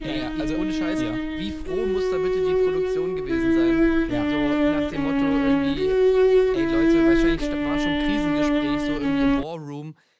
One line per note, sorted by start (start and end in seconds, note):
0.00 1.65 D#4
1.66 3.28 F#4
3.28 4.09 E4
4.09 4.92 D4
4.94 5.76 C#4
5.76 6.55 F#4
6.55 7.37 E4
7.39 9.00 D4
9.00 9.41 C#4